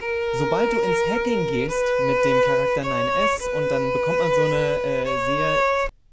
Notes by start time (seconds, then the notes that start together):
0.00 A#4
1.68 B4
2.83 C#5
3.40 B4
5.04 C#5